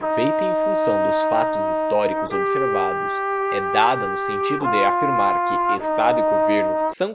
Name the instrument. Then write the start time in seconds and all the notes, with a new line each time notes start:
trombone
0.01 D#4
2.30 G4
4.63 F4
5.79 D#4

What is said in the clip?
feita em função dos fatos históricos observados é dada no sentido de afirmar que Estado e governo são